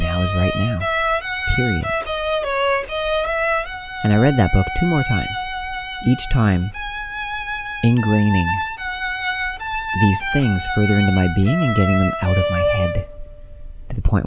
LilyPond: \new Staff \with { instrumentName = "violin" } { \time 4/4 \tempo 4 = 147 dis''2 e''4 fis''4~ | fis''8 e''8 dis''4 cis''4 dis''4 | e''4 fis''2.~ | fis''1~ |
fis''8 gis''2. a''8~ | a''4. fis''2 a''8~ | a''4 g''8 fis''2~ fis''8 | e''2 d''2 | }